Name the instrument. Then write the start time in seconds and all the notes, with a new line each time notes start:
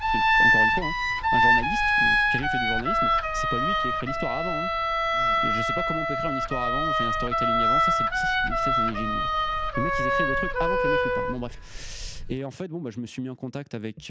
oboe
0.00 A5
0.81 B5
1.22 A5
1.62 G#5
2.42 F#5
2.84 E5
3.22 D#5
4.05 E5
6.49 D#5
7.30 E5
8.11 F#5
8.50 E5
8.94 D#5
9.73 C#5
10.54 B4